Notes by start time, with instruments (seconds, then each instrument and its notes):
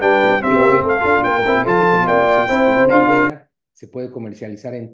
0.00 tuba G3, trombone D4, horn B4, trumpet G5
0.40 trombone C4, tuba C4, horn G4, trumpet E5
0.61 tuba A#3
0.83 tuba A3, horn A4, trumpet F5
1.00 tuba D4, trombone F4
1.23 tuba A#3, horn A#4, trumpet G5
1.46 tuba C4, trombone E4
1.62 tuba F3, trombone F4, horn A4, trumpet A5
2.06 tuba A#3, horn D5, trumpet G5
2.47 tuba C4, trombone E4, horn C5
2.89 tuba D4, trombone F4, trumpet F5
3.07 horn A#4